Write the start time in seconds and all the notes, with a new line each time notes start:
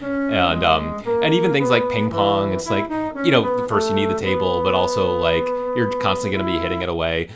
0.00 C#4
0.50 G#3
1.04 A#3
1.57 B3
2.10 E3
2.65 E4
2.89 D#4
3.14 C#4
3.42 B3
3.69 A3
4.23 B3
6.33 E4